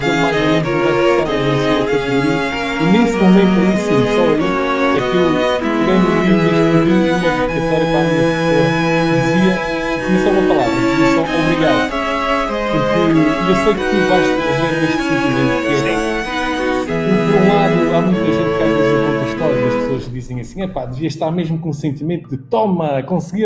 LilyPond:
<<
  \new Staff \with { instrumentName = "violin" } { \time 4/4 \tempo 4 = 96 f''8 dis''8 cis''4 dis''4 f''4~ | f''4 dis''2 cis''4 | dis''4 e''2 fis''4 | gis''1~ |
gis''4 a''4 gis''8 fis''8 e''4 | dis''4 e''4 fis''4 gis''4~ | gis''4 fis''2 e''4~ | e''4 cis''2 b'4 | }
  \new Staff \with { instrumentName = "violin" } { \time 4/4 gis'4 ais'4 gis'2 | ais'2 gis'4 fis'4~ | fis'4 e'8 fis'8 gis'4 b'4~ | b'1~ |
b'4 cis''4 dis''4 cis''4 | c''4 cis''4 b'2 | cis''2 b'8 fis'8 gis'4~ | gis'4 e'2. | }
  \new Staff \with { instrumentName = "viola" } { \time 4/4 cis'8 dis'8 f'4 dis'4 cis'4~ | cis'4 ais4 b4 cis'4 | b2 e'4. dis'8 | e'1 |
fis'4 e'4 dis'4 gis'4~ | gis'2 fis'4 e'4~ | e'2 dis'4 b4~ | b4 a2 b4 | }
  \new Staff \with { instrumentName = "cello" } { \time 4/4 cis'8 c'8 ais4 c'4 cis'4 | ais4 fis4 gis4 ais4 | b4 gis4 e4 b4 | e2. e'4 |
dis'4 cis'4 c'4 cis'4 | gis4 cis'4 dis'4 e'8 dis'8 | cis'8 b8 a4 b4 e4~ | e4 a,4 a4 gis4 | }
>>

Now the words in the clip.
dele mais ou menos um best-seller na sua categoria. E nesse momento aí sim, só aí, é que eu peguei no livro e escrevi uma dedicatória para a minha professora que dizia, tinha só uma palavra, dizia só obrigado. Porque, e eu sei que tu vais te rever neste sentimento que é. Sim. Eu, por um lado, há muita gente que às vezes eu conto a história e as pessoas dizem assim: é pá, devia estar mesmo com o sentimento de toma, consegui